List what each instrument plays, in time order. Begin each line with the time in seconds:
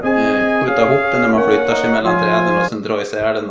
0.00 tuba C4, trombone G#4, horn D#5, trumpet G#5
0.67 tuba C#4, horn C#5, trumpet F5
1.32 tuba A#3, trombone C#4, trumpet F#5
1.69 trombone D#4
2.03 tuba F3, trombone F4, trumpet G#5
2.36 horn C5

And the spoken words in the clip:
eh, skjuta ihop den när man flyttar sig mellan träden och sen dra isär den